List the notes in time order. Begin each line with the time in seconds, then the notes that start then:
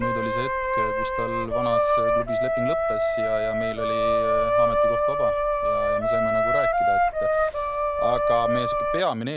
0.00 C5
1.50 D5
2.26 E5
3.76 D5
6.00 E5
6.73 F5
7.12 D#5
7.52 D5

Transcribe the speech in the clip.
nüüd oli see hetk, kus tal vanas klubis leping lõppes ja, ja meil oli äh, ametikoht vaba ja, ja me saime nagu rääkida, et aga meie sihuke peamine